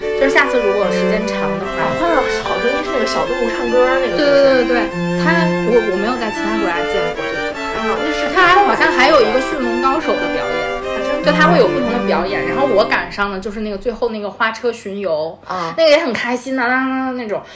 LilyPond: <<
  \new Staff \with { instrumentName = "violin" } { \time 4/4 \tempo 4 = 147 d''1 | e''4 fis''4 g''4 e''4 | a''2 g''2 | a''2 g''8 a''4.~ |
a''8 f''4 g''4 a''8 g''8 f''8~ | f''8 g''4 a''4 g''4 a''8~ | a''8 g''4 f''4 dis''8 d''8 dis''8 | d''2 c''2 | }
  \new Staff \with { instrumentName = "violin" } { \time 4/4 a'4 b'4 c''4 b'4 | c''2 d''4 c''4~ | c''4 d''2 c''4~ | c''2.~ c''8 e''8~ |
e''8 d''4 cis''8 d''8 e''4 d''8~ | d''8 c''2.~ c''8~ | c''8 d''2 c''4.~ | c''4 b'4 g'2 | }
  \new Staff \with { instrumentName = "viola" } { \time 4/4 fis'4. g'8 a'4 g'4~ | g'4 a'4 g'2 | f'2. e'4 | f'2.~ f'8 e'8~ |
e'8 a'4 ais'4 a'4.~ | a'8 g'4 f'4 g'16 gis'16 g'8 f'8~ | f'8 d'4 g'2 gis'8~ | gis'8 f'8 d'8 g'16 f'16 dis'2 | }
  \new Staff \with { instrumentName = "cello" } { \time 4/4 d'8 cis'8 b4 fis4 g4 | c'4 b8 a8 b4 c'4 | f'8 e'8 d'8 c'8 ais4 c'4 | f2 f'4 e'8 d'8 |
cis'8 d'8 b8 e'8 d'8 cis'8 a8 d'8~ | d'8 e'4 f'4 e'4 f'8~ | f'8 b2 c'4 f8~ | f8 d8 g4 c2 | }
>>